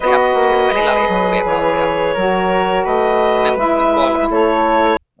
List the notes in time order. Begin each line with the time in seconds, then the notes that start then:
0.00 B3 F#4 B4 D#5
0.34 A#3
0.71 G#3 G#4
1.08 F#3
1.44 E3 C#5
2.14 F#3 F#4 A#4
2.84 A3 B4 D#5
3.56 G#3 E4 E5
4.30 A3 A4 C#5